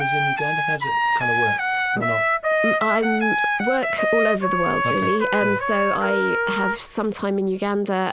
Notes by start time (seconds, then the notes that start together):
0.00 G5
0.37 G#5
0.80 A#5
1.20 G#5
1.58 F#5
2.00 E5
2.43 D#5
2.80 E5
3.02 F#5
3.20 G#5
3.59 F#5
3.82 E5
3.98 D#5
4.40 C#5
5.20 B4
5.60 C#5
6.00 A#4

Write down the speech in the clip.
is in Uganda. How does it kind of work, or not? I work all over the world, okay. really. Um, yeah. So I have some time in Uganda